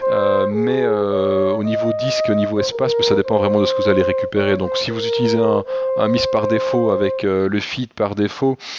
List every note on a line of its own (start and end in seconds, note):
0.00 0.51 C5
0.51 1.05 G#4
1.08 1.62 C#5
1.63 2.56 D#5
2.56 2.69 C5
2.71 3.23 A#4
3.23 4.31 C5
4.34 4.59 C#5
4.59 4.86 C5
4.86 5.64 A#4
5.64 7.27 C5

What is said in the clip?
mais au niveau disque, au niveau espace, ça dépend vraiment de ce que vous allez récupérer. Donc si vous utilisez un, MIS par défaut avec le feed par défaut